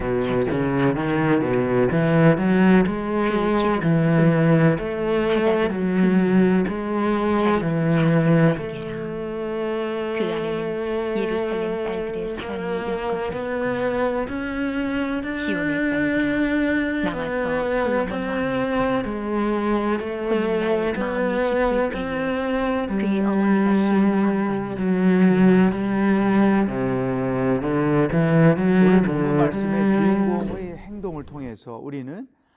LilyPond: \new Staff \with { instrumentName = "cello" } { \time 4/4 \tempo 4 = 63 b,8 cis8 dis8 b,8 e8 fis8 gis4 | e4 a4 fis4 gis4 | e4 a2.~ | a4 ais4 b4 cis'4 |
d'2 b4 c'4 | gis4 a4 b4 c'4 | g2 fis4 g4 | c4 d8 e8 fis8 d8 g4 | }